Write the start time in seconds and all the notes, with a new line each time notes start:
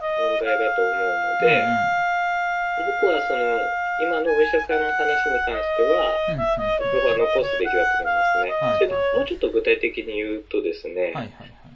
0.00 D#5
0.44 F5
4.24 G#5
4.68 F#5
5.51 D#5
6.36 E5
6.57 D#5
6.79 C#5
7.19 D#5
7.41 C#5
7.64 F#5
8.03 F5
8.47 D#5
8.87 C#5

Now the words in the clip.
問題だと思うので、うん僕はその、今のお医者さんの話に関しては、うん。うんうん。情報は残すべきだと思いますね。はいそれでもうちょっと具体的に言うとですね、はいはいはい。